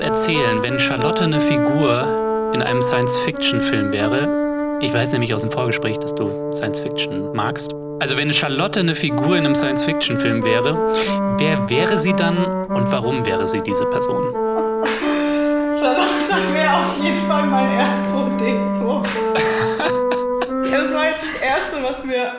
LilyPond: \new Staff \with { instrumentName = "bassoon" } { \time 4/4 \tempo 4 = 91 a8 b8 cis'8 a8 d'4 a4 | b4 cis'4 d'2 | d1~ | d4.~ d16 d'4. cis'8 b16~ |
b16 a8 g4 a8 g8 fis8 g8 a16~ | a8. b4 a4 d'4~ d'16~ | d'8. fis4 g2~ g16~ | g4 a4 b4 c'4 | }